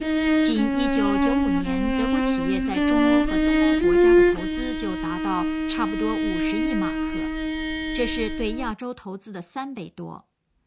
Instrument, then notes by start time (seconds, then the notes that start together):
viola
0.00 D#4
0.56 C#4
1.64 C4
2.74 D4
3.27 D#4
3.81 F4
4.37 D#4